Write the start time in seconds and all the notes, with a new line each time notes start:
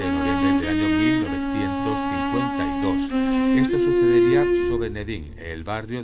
0.00 C#4
0.62 D#4
1.25 C#4
3.09 C4
3.68 F4